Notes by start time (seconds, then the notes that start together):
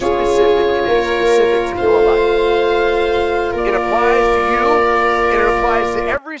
0.00 C#4 F4 G#4 C#5
0.87 A#3 A#4
1.76 A3 C5 F5
3.51 A#3 A#4 D5